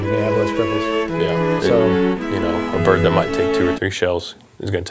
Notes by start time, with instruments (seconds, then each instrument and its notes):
0.00 cello G#3, viola E4, violin B4
0.54 cello A3, violin C#5
0.82 violin A4
1.08 cello E3, violin G#4 B4
1.38 viola D4
1.62 cello F#3, viola C#4, violin F#4 A4
2.16 cello G#3, viola B3, violin E4 E5
2.72 cello E3, violin G#4
3.25 cello A3, viola C#4, violin A4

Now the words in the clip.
You're going to have less cripples. Yeah. So, you know, a bird that might take two or three shells is going to